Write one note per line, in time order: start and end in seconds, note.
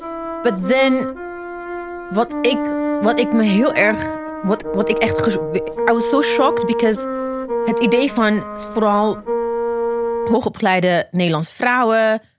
0.00 0.58 E4
0.61 1.14 C4
1.14 2.28 F4
2.28 3.44 D4
3.45 4.60 D#4
4.62 5.75 D#3
5.75 6.90 A#3
6.94 7.47 C4
7.47 8.05 A#3
8.06 9.22 G#3
9.25 10.37 A#3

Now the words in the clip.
But then, wat ik, wat ik me heel erg, wat, wat ik echt, I was so shocked because het idee van vooral hoogopgeleide Nederlandse vrouwen,